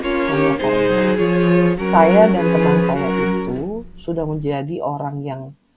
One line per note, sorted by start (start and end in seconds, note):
0.00 0.59 A#3
0.00 0.58 C#4
0.00 0.30 F4
0.00 0.58 C#5
0.30 0.59 G4
0.58 0.89 G#3
0.58 1.17 D#4
0.58 1.76 G#4
0.58 1.16 C5
0.89 1.19 F#3
1.17 1.77 F3
1.17 1.76 F4
1.17 1.76 C#5
1.76 2.36 F#3
1.76 3.54 C#4
1.76 2.35 F#4
1.76 2.36 A#4
2.36 2.95 F3
2.36 2.93 G#4
2.36 2.95 B4
2.93 3.54 F#3
2.93 3.52 F#4
2.93 3.53 A#4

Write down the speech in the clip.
hanya karena saya dan teman saya itu sudah menjadi orang yang